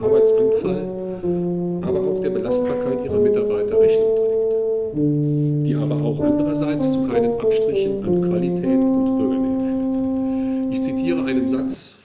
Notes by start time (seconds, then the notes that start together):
0.01 A3
0.63 F#3
1.22 F3
1.86 F#3
2.46 B3
3.08 G#3
3.71 A3
4.93 D3
6.19 D4
6.78 C4
7.12 A#3
7.41 A3
7.72 G3
8.06 F3
8.62 C4